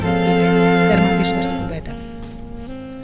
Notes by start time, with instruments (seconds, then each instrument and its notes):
0.00 cello F3, viola C4, violin A4 F5